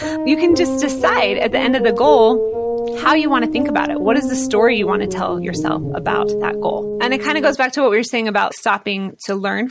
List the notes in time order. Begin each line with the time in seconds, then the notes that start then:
0.00 D#4
0.51 C4
0.99 B3
1.53 C4
1.76 A#3
2.04 A3
2.52 A#3
3.02 D#4
3.54 D4
4.04 C4
4.54 A#3
4.78 G#3
5.05 F#3
5.27 F3
5.53 D#3
5.82 C#3
6.05 G#3